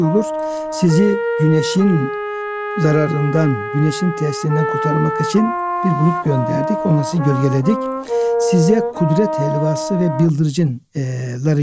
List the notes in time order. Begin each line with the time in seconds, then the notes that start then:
0.00 D#4
0.88 A#4
1.79 G#4
4.48 A4
5.36 F4
6.26 D#4
7.17 C#4
7.61 C4
8.06 A#3
8.93 D#4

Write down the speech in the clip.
olur. Sizi güneşin zararından, güneşin tesirinden kurtarmak için bir bulut gönderdik. Onunla sizi gölgeledik. Size kudret helvası ve bıldırcınları